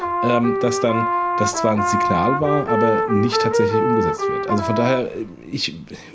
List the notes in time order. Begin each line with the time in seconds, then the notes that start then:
0.00 F4
0.43 G4
0.87 F4
1.53 E4
1.76 F4
2.44 G4
2.67 A4
3.08 G4
3.31 A4
3.51 A#4
3.71 A4
4.18 G4
4.49 F4
4.58 E4